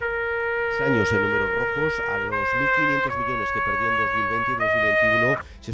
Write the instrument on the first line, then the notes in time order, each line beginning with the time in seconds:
trumpet
0.00 A#4
2.31 C5
3.08 C#5
4.59 D#5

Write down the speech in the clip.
Años en números rojos, a los 1.500 millones que perdió en 2020 y 2021 se